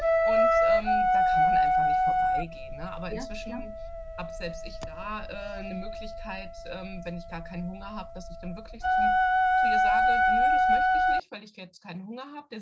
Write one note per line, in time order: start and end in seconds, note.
0.00 0.80 E5
0.83 2.41 F#5
2.41 8.81 E5
8.81 11.20 F#5